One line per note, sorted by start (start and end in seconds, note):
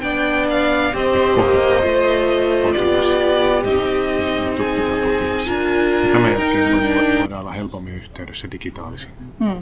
0.00 0.93 B3
0.00 0.92 D4
0.00 0.93 D5
0.00 0.45 G5
0.50 0.95 F5
0.92 1.38 C4
0.92 1.81 G4
0.92 2.74 C5
0.92 2.72 D#5
1.38 1.83 A#3
1.81 2.74 A3
1.81 3.63 F4
2.72 3.64 B3
2.72 4.56 G4
2.72 3.63 D5
3.63 5.46 C4
3.63 5.45 D#4
3.63 4.54 D#5
4.58 5.46 G#4
4.58 6.37 G#5
5.45 6.35 D4
5.45 6.36 F4
5.45 7.26 A#4
6.35 7.26 D#4
6.35 6.82 D#4
6.35 7.26 G5
6.82 7.26 D4